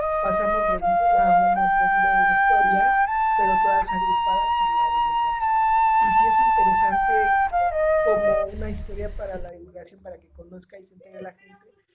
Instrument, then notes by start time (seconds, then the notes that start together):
flute
0.00 D#5
0.80 F5
1.55 G5
3.06 A5
3.86 A#5
5.40 A5
6.91 G5
7.51 F5
7.70 D#5